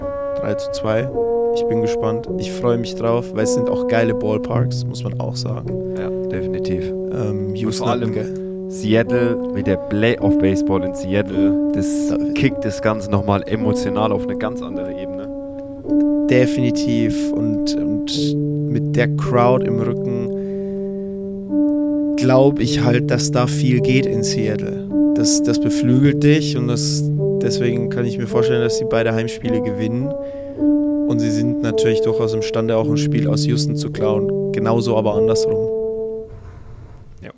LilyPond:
\new Staff \with { instrumentName = "tuba" } { \time 4/4 \tempo 4 = 53 cis'4 ais4 fis4 b4 | b,4 fis2. | b8 cis'8 d'8 cis'8 d'4 cis'4 | b4 cis'4 d'2 |
d4 g2 d'4 | d4 g4 d'4 d4 | g4 a4 b8 cis'8 d'4 | a4 d4 g4 a4 | }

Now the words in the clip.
3 zu 2. Ich bin gespannt. Ich freue mich drauf, weil es sind auch geile Ballparks, muss man auch sagen. Ja, definitiv. Ähm, Houston vor hat einen allem- Seattle, mit der Playoff Baseball in Seattle, das Da- kickt das Ganze nochmal emotional auf eine ganz andere Ebene. definitiv und, und mit der Crowd im Rücken glaube ich halt, dass da viel geht in Seattle. Das, das beflügelt dich und das, deswegen kann ich mir vorstellen, dass sie beide Heimspiele gewinnen. Und sie sind natürlich durchaus imstande, auch ein Spiel aus Houston zu klauen. Genauso aber andersrum. Ja.